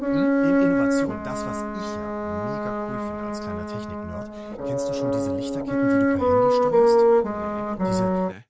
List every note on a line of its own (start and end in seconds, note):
0.00 1.07 C#4
1.07 4.55 G#3
4.57 5.64 C#3
5.65 6.18 C#4
6.18 6.70 B3
6.70 7.23 A#3
7.23 7.76 G#3
7.78 8.31 F#3